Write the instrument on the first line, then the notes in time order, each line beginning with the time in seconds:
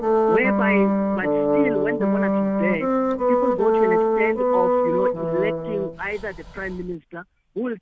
bassoon
0.00 A3
0.42 G3
1.21 D3
1.98 G3
2.79 C4
3.17 B3
3.57 A3
4.34 B3
5.12 E3